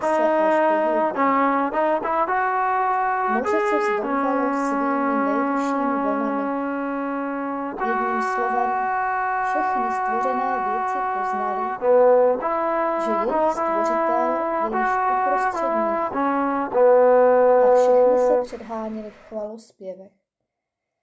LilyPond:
\new Staff \with { instrumentName = "trombone" } { \time 4/4 \tempo 4 = 104 dis'2 cis'4 dis'8 e'8 | fis'2 gis'4 cis'4~ | cis'1~ | cis'4. fis'2~ fis'8~ |
fis'1~ | fis'8 b4 e'4. dis'8 e'8~ | e'4. fis'4. e'4 | cis'4 b2. | }